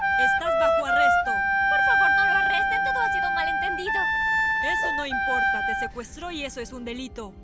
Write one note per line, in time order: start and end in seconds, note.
0.00 0.40 G5
0.43 0.83 E5
0.86 1.24 F5
1.24 3.85 G5
3.85 5.06 A5
5.10 5.90 G5